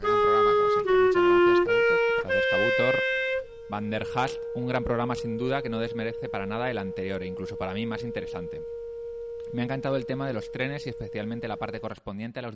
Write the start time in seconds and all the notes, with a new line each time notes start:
0.02 G#4
0.85 F#4
1.13 F4
1.66 A#4
2.28 C5
3.41 A#4